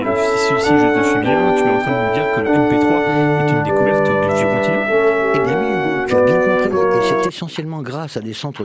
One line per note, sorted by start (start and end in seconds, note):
0.00 0.65 C#4
0.00 0.61 E4
0.00 1.23 A4
0.00 0.63 E5
0.63 0.92 D4
0.63 1.23 D4
0.63 1.23 F#5
0.92 1.23 C#4
1.23 1.84 B3
1.23 1.84 D4
1.23 1.83 G4
1.23 2.44 G5
1.84 2.45 C#4
1.84 2.45 E4
1.84 3.67 A4
2.44 3.06 D4
2.44 4.89 D4
2.44 3.66 F#5
3.06 3.66 D3
3.66 4.87 G3
3.66 4.86 B4
3.66 4.28 D5
4.28 5.46 E5
4.86 5.46 A3
4.86 6.09 C#4
4.86 5.17 A4
5.20 5.49 G4
5.46 6.07 A#3
5.46 6.98 F#4
5.46 6.07 F#5
6.08 6.69 B3
6.08 6.70 B3
6.08 6.70 D5
6.71 7.29 F#3
6.71 7.29 A#3
6.71 7.29 C#5
6.98 7.28 E4